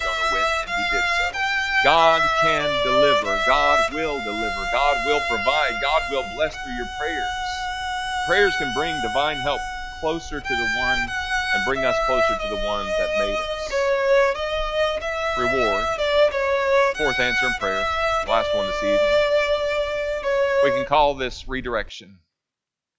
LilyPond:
\new Staff \with { instrumentName = "violin" } { \time 4/4 \tempo 4 = 92 e''4 f''4 g''4 e''4 | d''4 e''4 f''2~ | f''2 fis''2~ | fis''1 |
g''4 fis''4 e''4 dis''4~ | dis''4 cis''4 dis''4 e''4~ | e''8 d''8 cis''4 fis''4 e''4 | d''2. cis''4 | }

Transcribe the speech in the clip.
Jonah went and he did so. God can deliver. God will deliver. God will provide. God will bless through your prayers. Prayers can bring divine help closer to the one and bring us closer to the one that made us. Reward. Fourth answer in prayer, last one this evening. We can call this redirection.